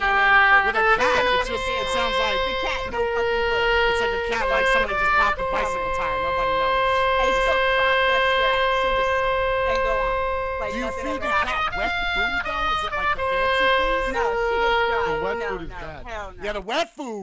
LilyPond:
\new Staff \with { instrumentName = "oboe" } { \time 4/4 \tempo 4 = 123 g'4. a'8 b'4 c''4~ | c''2 ais'2~ | ais'4 c''4 d''4 c''4~ | c''1~ |
c''1~ | c''2. d''8 dis''8 | f''4. dis''4 d''8 c''4~ | c''4 ais'2. | }